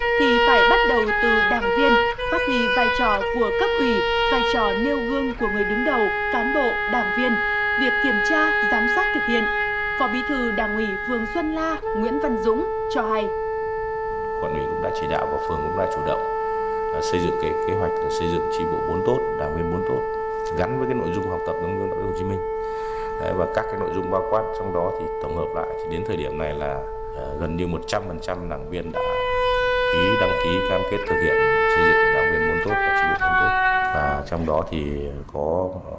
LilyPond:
\new Staff \with { instrumentName = "oboe" } { \time 4/4 \tempo 4 = 56 ais'4 gis'8 ais'8 b'4 ais'4~ | ais'4 gis'2.~ | gis'2. a'4~ | a'1~ |
a'1~ | a'1~ | a'2. b'4~ | b'4 a'4. g'8 fis'4 | }